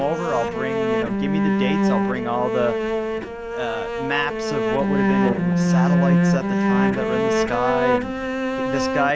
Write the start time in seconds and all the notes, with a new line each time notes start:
0.00 A#3
0.52 A3
1.08 G3
2.14 A3
3.23 A#3
4.28 A3
4.79 G3
5.37 F3
6.40 G3
6.94 A3
7.49 B3
8.01 C4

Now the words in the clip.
over. I'll bring you know give me the dates. I'll bring all the uh, maps of what would have been in satellites at the time that were in the sky. And he- this guy